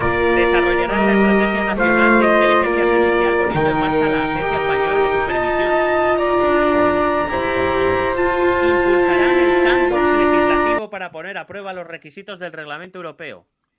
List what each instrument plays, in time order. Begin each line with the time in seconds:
0.00 double bass A#3, viola F4, flute A#4, trumpet D5
0.86 double bass G3, viola G4, trumpet D#5
1.76 double bass A3, viola F4, flute C5, trumpet F5
2.22 trumpet D#5
2.63 double bass A#3, flute A#4, trumpet D5
3.52 double bass D#3, viola D#4, trumpet G5
4.40 double bass D#4, viola G4
5.26 viola F4, flute D#5, trumpet A5
6.17 flute D5, trumpet A#5
6.40 double bass D4
7.27 double bass E4, viola G4, flute C5
8.14 double bass F4, viola F4, trumpet A5
9.02 double bass E4
9.90 double bass D4, flute D5, trumpet A#5